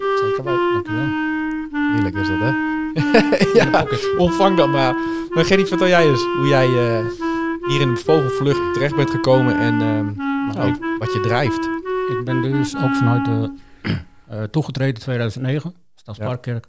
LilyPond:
\new Staff \with { instrumentName = "clarinet" } { \time 4/4 \tempo 4 = 142 g'4 f'4 dis'2 | d'4 dis'2 d'4 | g'8 dis'8 gis'8 g'8 e'2~ | e'8 f'8 g'8 e'8 f'2~ |
f'4 e'4 f'4 g'4 | f'4 e'4 d'2 | cis'4 d'8 e'8 fis'4 e'4 | fis'4 e'8 d'8 cis'2 | }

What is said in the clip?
Zeker wij. Dankjewel. Heerlijk is dat, hè? ja, ontvang dat maar. Maar Gerry, vertel jij eens hoe jij uh, hier in een vogelvlucht terecht bent gekomen en um, nou, nou, ik, wat je drijft. Ik ben dus ook vanuit de uh, toegetreden in 2009, Stadsparkkerk.